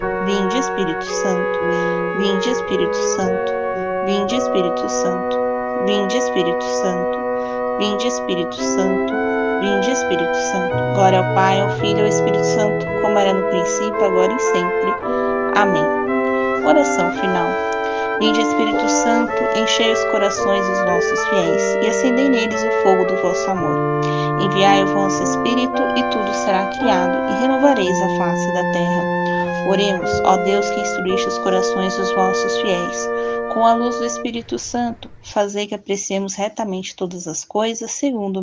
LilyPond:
<<
  \new Staff \with { instrumentName = "trumpet" } { \time 4/4 \tempo 4 = 56 cis''1 | dis''1 | e''8 fis''8 g''4 fis''4 e''4~ | e''4 c''4 d''4 e''8 f''8 |
g''4 f''4 e''4 d''4 | e''2 d''2 | g''2 a''4. gis''8 | f''4 d''2. | }
  \new Staff \with { instrumentName = "horn" } { \time 4/4 ais'4 b'4 ais'8 b'8 cis''4~ | cis''8 b'2.~ b'8 | g'8 a'8 b'4. a'8 gis'4 | b'4 a'4 g'2 |
a'4. b'8 cis''4 d''4~ | d''4 cis''4 a'2 | d''4 c''2.~ | c''4 ais'2. | }
  \new Staff \with { instrumentName = "trombone" } { \time 4/4 fis'4 gis'2 fis'4~ | fis'1 | e'2 dis'4 b4 | e'4. f'8 e'8 d'8 c'8 d'8 |
e'4 f'8 d'8 a'8 g'8 f'8 g'16 a'16 | ais'4 a'8 g'8 f'2~ | f'4 e'4 f'2~ | f'1 | }
  \new Staff \with { instrumentName = "tuba" } { \time 4/4 fis4. f8 fis8 gis8 ais8 fis8 | b1 | c'4 b4 b,4 e4 | gis4 a4 b4 c'4 |
cis'4 d'4 a4 ais8 a8 | g4 a4 d4 d'8 c'8 | b4 c'4 f2 | gis4 ais2. | }
>>